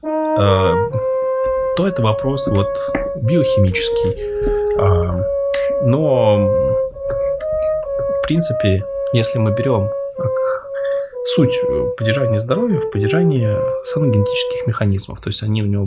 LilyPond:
\new Staff \with { instrumentName = "horn" } { \time 4/4 \tempo 4 = 130 dis'4 ais'4 c''2 | cis''2. c''4 | ais'4 gis'2 cis''4~ | cis''4 c''2 cis''4 |
dis''4 cis''4 dis''4 cis''4~ | cis''2 c''4 cis''4 | b'2 cis''4 b'8 a'8 | g'4 c''4 b'2 | }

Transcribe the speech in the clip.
э, то это вопрос вот биохимический. Э, но, в принципе, если мы берем суть поддержания здоровья в поддержании саногенетических механизмов, то есть они у него